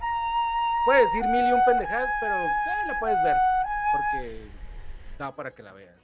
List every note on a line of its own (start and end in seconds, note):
0.00 1.19 A#5
1.19 1.80 F#5
1.82 3.03 G#5
3.03 3.63 F#5
3.63 4.24 G#5